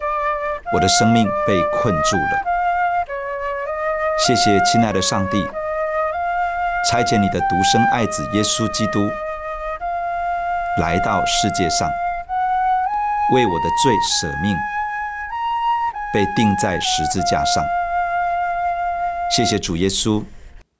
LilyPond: \new Staff \with { instrumentName = "flute" } { \time 4/4 \tempo 4 = 98 d''4 f''4 d''4 dis''8 g''8 | f''4 cis''4 dis''4 f''4 | cis''4 dis''4 f''2 | g''4 dis''2. |
f''1 | fis''4 gis''4 ais''4 gis''4~ | gis''4 ais''4 gis''4. fis''8 | f''1 | }